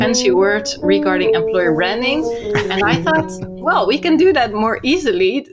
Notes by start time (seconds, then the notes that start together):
0.00 B3
0.36 C#4
0.81 D4
1.21 A3
1.62 A#3
2.00 B3
2.21 A#3
2.42 G#3
2.62 F#3
2.82 E3
3.02 F#3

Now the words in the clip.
fancy words regarding employer branding, and I thought, well, we can do that more easily.